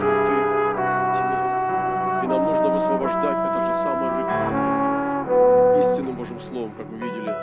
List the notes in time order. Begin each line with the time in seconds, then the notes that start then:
0.00 G#4
0.76 F#4
2.26 D#4
3.03 E4
4.50 C#4
5.25 B3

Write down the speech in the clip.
рты тьме. И нам нужно высвобождать этот же самый рык ангела. Истинным Божьим Словом, как вы видели,